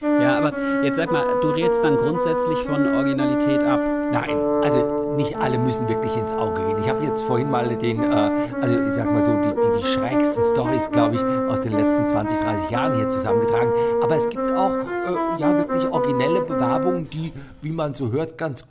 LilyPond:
\new Staff \with { instrumentName = "bassoon" } { \time 4/4 \tempo 4 = 113 d'4 cis'4 b4 ais4 | b4 cis'4 d'2 | d2 a2~ | a2. d'4 |
cis'4 d'4 ais8 c'8 d'8 ais8 | dis'8 d'8 c'4 d'4 dis'4 | c'4 ais2 c'4 | f'8 e'8 d'8 c'8 b4 c'4 | }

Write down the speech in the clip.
Ja, aber jetzt sag mal, du rätst dann grundsätzlich von Originalität ab. Nein, also nicht alle müssen wirklich ins Auge gehen. Ich habe jetzt vorhin mal den, äh, also ich sag mal so, die, die, die schrägsten Stories, glaube ich, aus den letzten 20, 30 Jahren hier zusammengetragen. Aber es gibt auch, äh, ja, wirklich originelle Bewerbungen, die, wie man so hört, ganz